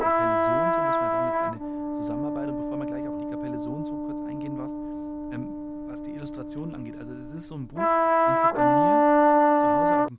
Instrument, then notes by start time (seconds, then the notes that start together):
trombone
0.00 E4
1.53 D4
7.76 E4
8.54 D4